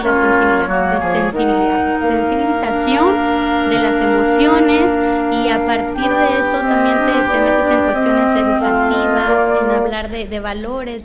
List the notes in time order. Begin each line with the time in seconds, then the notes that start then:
0.00 A#3 C#4 F4 C#5
0.66 F#3 A#3 F#4
0.99 F3 G#4
1.31 D#3 D#4 A#4 F#5
2.00 A#3 F5
2.67 D4
5.94 B3 G4 G5
6.60 C4 D#5
6.96 D4
7.12 C5
7.25 B3 D#4 D5
7.59 D4
7.92 C4 D#5
8.59 A3 F4 F5
8.91 D#5
9.25 A#3 D5